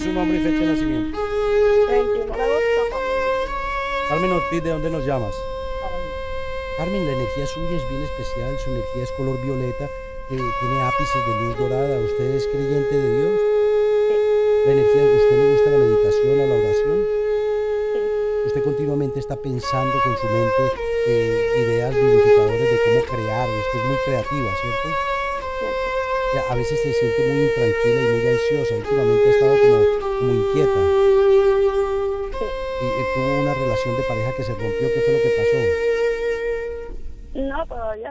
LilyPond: \new Staff \with { instrumentName = "viola" } { \time 4/4 \tempo 4 = 52 dis'4 gis'4 ais'8 c''8 cis''4 | c''1~ | c''4 cis''4 gis'2~ | gis'1~ |
gis'4 cis''8 c''8 ais'4 gis'8 ais'8 | c''4 cis''4 c''4 ais'4~ | ais'4 gis'4 g'2 | c''2 ais'2 | }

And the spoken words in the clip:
su nombre y fecha de nacimiento. 31 de agosto, Carmen Ortiz. Carmen Ortiz, ¿de dónde nos llamas? Carolina. Carmen, la energía suya es bien especial, su energía es color violeta, eh, tiene ápices de luz dorada. ¿Usted es creyente de Dios? Sí. La energía, ¿usted le gusta la meditación o la oración? Sí. Usted continuamente está pensando con su mente eh, ideas vivificadoras de cómo crear. Usted es muy creativa, ¿cierto? Cierto. A veces se siente muy intranquila y muy ansiosa. Últimamente ha estado como, como inquieta. Sí. Y, y, tuvo una relación de pareja que se rompió. ¿Qué fue lo que pasó? No, todavía